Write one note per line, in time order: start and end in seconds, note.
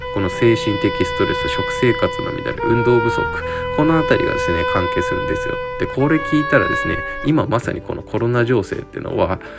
0.00 2.57 B4
2.58 3.41 A#4
3.41 5.98 B4
5.98 7.27 C#5